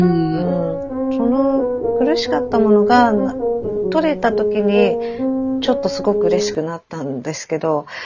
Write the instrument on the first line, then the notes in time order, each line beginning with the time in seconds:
tuba
0.00 F#4
0.46 C#4
0.89 C4
1.33 C#4
1.58 B3
1.83 A#3
2.25 B3
2.51 G#3
2.93 C#4
3.17 C4
3.39 A#3
3.63 G#3
3.82 F#3
4.29 G#3
4.74 A#3
5.18 C4
5.64 C#4
6.08 G#3